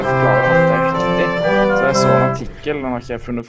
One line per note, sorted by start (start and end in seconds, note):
0.00 0.46 C3
0.00 0.45 E4
0.00 0.93 G4
0.00 0.94 C5
0.45 0.93 E3
0.45 1.39 C4
0.93 1.42 F3
0.93 1.40 A4
0.93 1.87 D5
1.42 1.91 G3
1.42 1.90 B3
1.42 1.66 G4
1.68 1.91 F4
1.87 2.39 C3
1.87 2.38 G3
1.87 2.34 C5
1.93 2.40 E4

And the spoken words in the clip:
de forklare at det er riktig. Så jeg så en artikkel, den har ikke jeg funnet